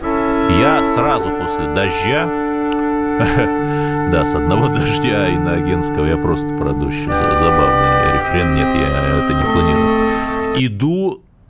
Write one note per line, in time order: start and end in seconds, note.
0.00 1.18 C#4
0.00 1.18 E4
0.00 7.09 A4
0.00 1.19 E5
1.19 8.24 D4
1.19 3.57 D4
1.19 7.07 F#5
3.57 7.08 D3
7.07 8.24 B3
7.07 9.44 G4
7.07 8.23 D5
8.23 9.41 C4
8.23 10.59 C4
8.23 10.58 D#5
9.43 10.60 A3
9.43 10.60 A4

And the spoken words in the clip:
Я сразу после дождя Да, с одного дождя и на агентского я просто про дождь. Забавный рефрен. Нет, я это не планировал. Иду